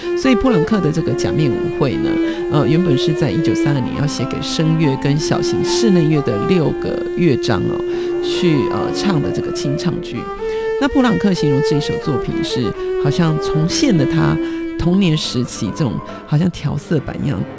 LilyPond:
\new Staff \with { instrumentName = "viola" } { \time 4/4 \tempo 4 = 127 f'8 g'8 a'8 g'8 f'2 | e'4 f'2 e'4 | c'2. f'4~ | f'4 g'4 f'2~ |
f'1~ | f'4. g'8 a'4 ais'4 | a'4 ais'8 g'8 e'8 a'16 g'16 fis'4 | g'4 e'2. | }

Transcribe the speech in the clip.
所以普朗克的这个假面舞会呢，呃，原本是在一九三二年要写给声乐跟小型室内乐的六个乐章哦，去呃唱的这个清唱剧。那普朗克形容这一首作品是，好像重现了他童年时期这种好像调色板一样